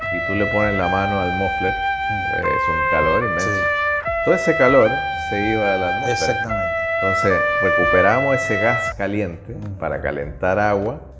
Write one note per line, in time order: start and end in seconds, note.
0.00 0.81 E5
0.81 2.43 G5
2.43 3.20 C5
3.20 4.01 D5
4.04 4.84 E5
4.84 6.46 G5
6.48 7.29 E5
7.29 8.10 D5
8.10 8.91 E5